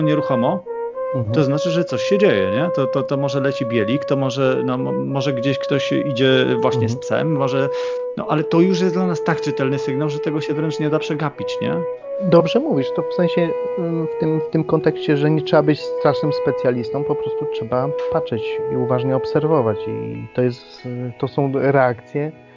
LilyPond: \new Staff \with { instrumentName = "horn" } { \time 4/4 \tempo 4 = 95 c''4 ais'8 c''8 cis''4 c''4~ | c''4 cis''2 a'8 b'8 | cis''2 a'4 b'4~ | b'4 a'2.~ |
a'2 b'4 cis''4 | b'2 ais'4 fis'4~ | fis'4 b'4. a'4. | b'4 a'2. | }